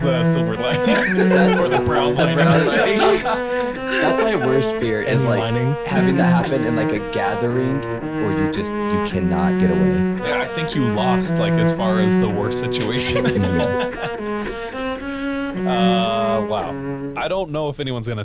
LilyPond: \new Staff \with { instrumentName = "cello" } { \time 4/4 \tempo 4 = 112 e4 b4 fis4 b,4 | e4 a4 b4 c'4 | a4 ais2 fis8 f8 | dis4 ais4 ais,4 dis4 |
gis4 fis2 b8 ais8 | gis8 fis8 e4 fis4 b,4~ | b,4 b4 ais8 gis8 ais8 c'8 | cis'4 fis4 gis4 cis4 | }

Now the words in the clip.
the silver lining that's or the brown lining. brown lining. That's my worst fear is Any like lining? having that happen in like a gathering or you just you cannot get away. Yeah, I think you lost. Like as far as the worst situation. uh, wow. I don't know if anyone's gonna